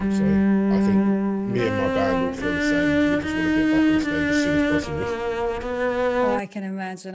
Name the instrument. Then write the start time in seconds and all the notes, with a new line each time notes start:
cello
0.00 G3
1.57 C4
2.41 D4
3.22 D#4
4.02 D4
4.82 A#3
5.61 B3